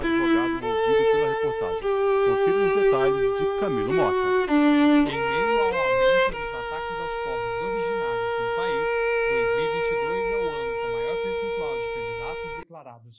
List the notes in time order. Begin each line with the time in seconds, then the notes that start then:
0.02 E4
0.61 A4
1.81 G4
3.89 F#4
4.48 D4
5.11 A#4
5.71 C5
6.32 A#4